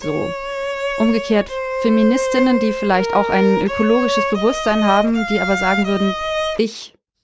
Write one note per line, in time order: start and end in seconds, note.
0.01 1.47 C#5
1.48 2.92 C5
2.92 3.65 A#4
3.67 4.34 C#5
4.34 5.08 D#5
5.14 5.84 F5
5.84 6.57 D#5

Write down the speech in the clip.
so. umgekehrt Feministinnen, die vielleicht auch ein ökologisches Bewusstsein haben, die aber sagen würden, ich